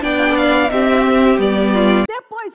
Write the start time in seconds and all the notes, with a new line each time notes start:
0.00 B3 D4 D5 G5
0.36 F5
0.70 C4 G4 E5
1.37 G3 B3 D5
1.73 F4